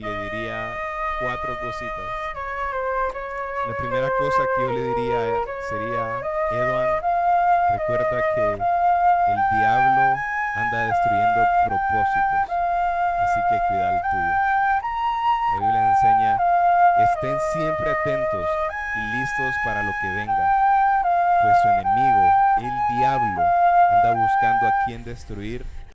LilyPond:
\new Staff \with { instrumentName = "flute" } { \time 4/4 \tempo 4 = 77 dis''2. cis''8 c''8 | cis''4 c''4 ais'4 cis''4 | dis''4 f''4 dis''4 f''4 | g''4 gis''4 f''4 g''4 |
f''2 g''4 ais''4 | g''4 f''4 dis''2 | gis''2 g''4 f''4 | g''4 gis''4 f''4 g''4 | }